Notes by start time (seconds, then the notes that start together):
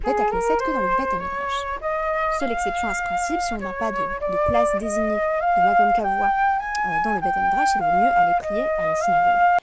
0.03 G#4
0.31 A#4
0.59 C5
1.19 C#5
1.81 D#5
2.39 F5
3.60 C#5
4.20 D5
4.81 D#5
5.40 F5
6.03 G5
6.59 G#5
7.21 G5
7.80 F5
8.41 D#5
9.00 F5